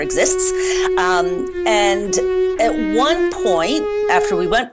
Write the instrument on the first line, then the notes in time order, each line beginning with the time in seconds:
viola
0.00 F#4
1.52 F4
2.05 F#4
2.58 D#4
3.07 F4
3.34 F#4
3.60 G#4